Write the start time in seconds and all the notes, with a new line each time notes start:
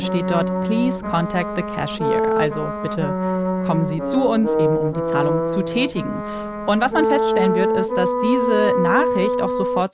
0.00 F#3
1.01 G#3
1.98 A3
2.48 G#3
2.98 F#3
3.96 C#3
4.42 D#3
4.90 E3
5.94 G#3
6.90 A3
7.87 B3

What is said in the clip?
steht dort Please contact the cashier. Also bitte kommen Sie zu uns, eben um die Zahlung zu tätigen. Und was man feststellen wird, ist, dass diese Nachricht auch sofort